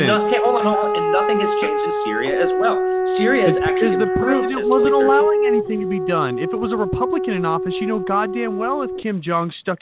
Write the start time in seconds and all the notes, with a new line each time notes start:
0.03 G#4
2.26 F#4
4.53 G#4
5.64 F#4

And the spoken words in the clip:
and no- okay, hold on, hold on, and nothing has changed in Syria as well. Syria has It's actually because the president wasn't allowing anything to be done. If it was a Republican in office, you know goddamn well if Kim Jong stuck